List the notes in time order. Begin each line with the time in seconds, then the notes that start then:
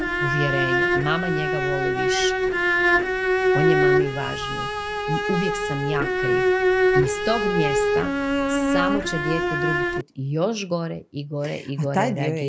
0.00 F4
1.01 F#4
2.51 F4
3.02 F#4
4.00 G#4
6.03 F#4
7.03 G#4
8.01 C#4
9.03 F4